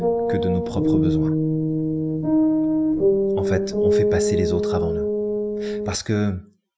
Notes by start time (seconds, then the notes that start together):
0.00 A#3
0.76 D#3
2.23 D#4
2.99 G3
3.71 G#3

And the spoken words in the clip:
que de nos propres besoins. En fait, on fait passer les autres avant nous. Parce que